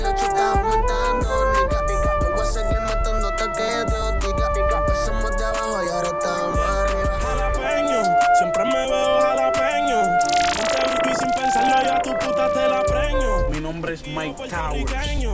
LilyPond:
\new Staff \with { instrumentName = "flute" } { \time 4/4 \tempo 4 = 142 g'4. a'8 b'4 c''4 | d''2 e''2~ | e''2 d''2 | cis''2 d''2~ |
d''2 e''4 f''4 | e''4 d''4 e''4 f''4~ | f''4 e''4. f''8 g''4 | f''8 e''8 d''2 c''4 | }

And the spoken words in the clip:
los está aumentando, nigga. No voy a seguir matando hasta que Dios diga. Empezamos de abajo y ahora estamos arriba. Jalapeño, siempre me veo jalapeño. Ponte bruto y sin pensarlo yo a tu puta te la preño. Mi nombre es Mike Towers.